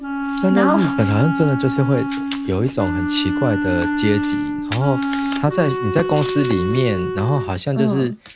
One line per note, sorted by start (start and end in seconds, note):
0.00 2.73 C#4
2.75 4.77 D4
4.77 5.45 C#4
5.46 7.50 F#4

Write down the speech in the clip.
但在日本好像真的就是会有一种很奇怪的阶级，然后他在你在公司里面，然后好像就是